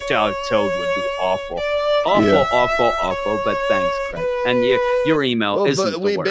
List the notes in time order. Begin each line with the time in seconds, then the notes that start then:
0.00 C#5
1.57 D5
2.06 E5
3.09 C#5
4.16 B4